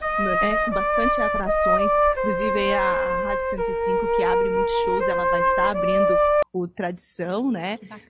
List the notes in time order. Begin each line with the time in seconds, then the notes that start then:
0.00 D#5
0.70 D5
1.45 D#5
1.79 D5
2.15 C5
3.57 A#4
5.00 C5
5.73 D5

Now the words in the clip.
né, com bastante atrações, inclusive a, a Rádio 105 que abre muitos shows, ela vai estar abrindo o Tradição, né?